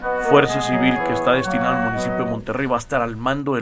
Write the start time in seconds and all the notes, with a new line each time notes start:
0.00 B3 F#4 D#5
0.22 A#3
0.47 G#3 G#4
0.71 F#3
0.94 E3 C#5
1.42 F#3 A#3 F#4
1.91 B2 F#3 D#5